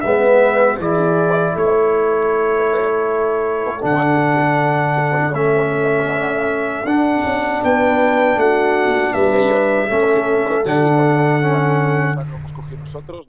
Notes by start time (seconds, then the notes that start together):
0.00 G#3 B3 B4 E5
0.78 E3 E4 G#4 D5
1.52 A3 A4 C#5
3.81 D3 D4 F#5
5.33 A3 C#4 E5
6.84 D4 F#5
7.24 C#4
7.63 B3 B4 G5
8.36 A3 F#4 F#5
9.12 G3 B4 E5
9.89 A3 C#4 A4
10.65 D3 D4 F#5
11.41 C#4